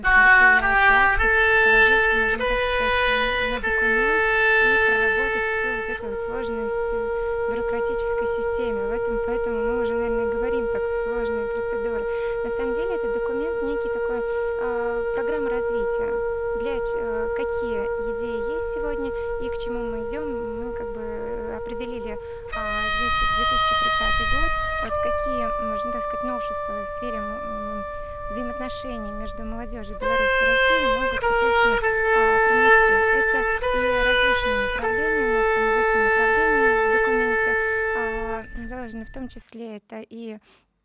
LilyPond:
\new Staff \with { instrumentName = "oboe" } { \time 4/4 \tempo 4 = 50 fis'8 g'8 a'4 b'4 a'4~ | a'4 ais'2.~ | ais'1~ | ais'1~ |
ais'2~ ais'8. dis''4~ dis''16~ | dis''8. d''2.~ d''16~ | d''4 c''4 ais'8 a'4. | b'4 a'2. | }